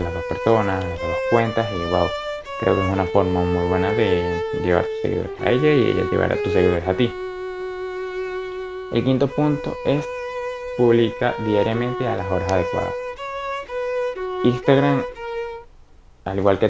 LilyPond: \new Staff \with { instrumentName = "violin" } { \time 4/4 \tempo 4 = 123 b'2 c''4 d''4~ | d''4 cis''4 a'2~ | a'2~ a'8. g'16 fis'4~ | fis'4 gis'4 fis'2~ |
fis'2. b'4~ | b'2. ais'4 | fis'4 b'2 cis''4 | b'4 fis'4 b'4 ais'4 | }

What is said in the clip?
las dos personas, de las dos cuentas y wow, creo que es una forma muy buena de llevar tus seguidores a ella y ella llevar a tus seguidores a ti. El quinto punto es publica diariamente a las horas adecuadas. Instagram, al igual que